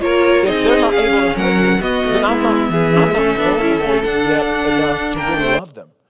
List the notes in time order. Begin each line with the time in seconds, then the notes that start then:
0.00 A#3 F4 A#4 C#5
0.45 C4 D#4 G#4 D#5
0.91 C#4 F5
1.35 F#3 A#4 F#5
1.79 B3 F#4 D#5
2.04 A3
2.26 G#3 E4 E5
2.69 E3 G#4
2.93 C#4
3.05 G#3
3.13 A3 C#4 A4
3.36 B3 D4
3.58 C#4 E4
3.81 A3 C#4
4.03 D4 F#5
5.14 A#3 A#4 G5
5.37 A3 C5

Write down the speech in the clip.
If they're not able to hurt me, then I'm not I'm not vulnerable yet enough to really love them.